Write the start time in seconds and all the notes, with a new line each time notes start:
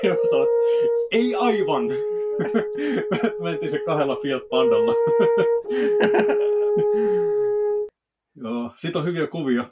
0.00 A#4
1.11 G#4
4.50 A#4
5.64 G#4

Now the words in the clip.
Ja sanoin, että ei aivan. Mentiin se kahdella Fiat Pandalla. Joo, siitä on hyviä kuvia.